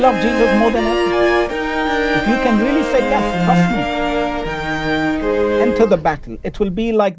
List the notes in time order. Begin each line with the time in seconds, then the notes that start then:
0.00 C4 D#4 C5 G#5
0.74 A#3 F4 D5 A#5
1.12 G#5
1.49 D#4 A#4 G5
1.87 D4
2.24 C4 C5
2.60 A#3
2.97 G#3 F5
3.33 F3
3.70 A#3 D4 A#4
4.44 D#3 D#4 G5
5.20 G#3 G#4 C5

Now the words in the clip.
love Jesus more than everything? If you can really say yes, trust me, enter the battle. It will be like